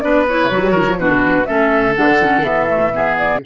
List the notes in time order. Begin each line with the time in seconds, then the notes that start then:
0.00 B3 D4 B4 D5
0.28 E4 C#5
0.49 F#3 F#4
0.71 A#4
0.97 B2 D4 F#4 B4
1.45 A3 C#4 A4 E5
1.95 D3 D4 F#5
2.21 C#4
2.41 E3 B3 E5
2.67 A3
2.94 B3 G#4
3.18 D5